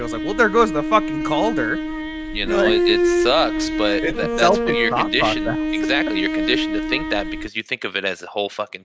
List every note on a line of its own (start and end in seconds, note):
0.00 2.47 D#4
2.47 3.30 F4
3.30 4.13 D#4
4.14 4.96 A#3
4.96 7.46 D#4